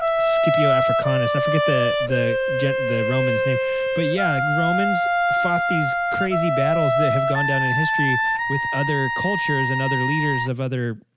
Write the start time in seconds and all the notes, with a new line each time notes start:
0.00 E5
1.03 D5
2.08 C5
4.16 F5
6.30 E5
7.34 A5
8.37 A#5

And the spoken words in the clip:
Scipio Africanus. I forget the the gen, the Romans name, but yeah, Romans fought these crazy battles that have gone down in history with other cultures and other leaders of other